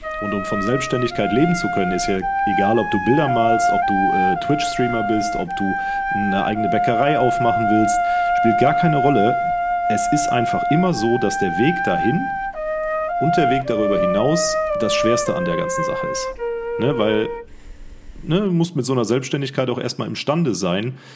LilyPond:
\new Staff \with { instrumentName = "flute" } { \time 4/4 \tempo 4 = 110 dis''2 f''2 | g''4 gis''4 f''4 g''4 | f''2 g''2 | f''1~ |
f''1 | g''2. dis''4 | f''4 d''4 dis''4 d''4 | c''2 ais'2 | }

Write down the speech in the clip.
Und um von Selbstständigkeit leben zu können, ist ja egal, ob du Bilder malst, ob du äh, Twitch-Streamer bist, ob du eine eigene Bäckerei aufmachen willst, spielt gar keine Rolle. Es ist einfach immer so, dass der Weg dahin und der Weg darüber hinaus das Schwerste an der ganzen Sache ist. Ne, weil ne, du musst mit so einer Selbstständigkeit auch erstmal imstande sein,